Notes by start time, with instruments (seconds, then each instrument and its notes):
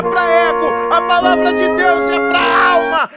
0.00 tuba A#3, trombone F4, horn A#4, trumpet C#5
1.20 tuba C4, trombone D#4, horn G#4, trumpet D#5
1.77 tuba C#4, trombone C#4, trumpet F5
2.36 tuba A#3, horn A#4, trumpet G5